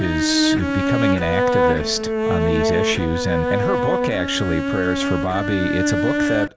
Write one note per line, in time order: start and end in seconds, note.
0.00 0.59 D#4
0.59 1.18 C#4
1.18 1.77 B3
1.79 2.96 A3
2.97 4.12 B3
4.12 5.29 C#4
5.32 6.48 D4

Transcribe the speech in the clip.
is becoming an activist on these issues. And and her book, actually, Prayers for Bobby, it's a book that